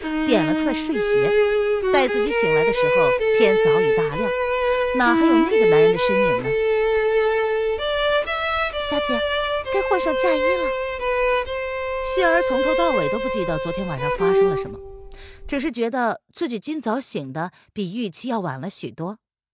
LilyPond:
\new Staff \with { instrumentName = "violin" } { \time 4/4 \tempo 4 = 131 dis'2 gis'2 | fis'8 gis'8 ais'4 b'4 a'4~ | a'4 b'2 e'4 | a'4 b'4 a'2~ |
a'4 d''4 e''4 d''4~ | d''4 c''2. | b'4 c''2.~ | c''2~ c''8 b'8 g'4 | }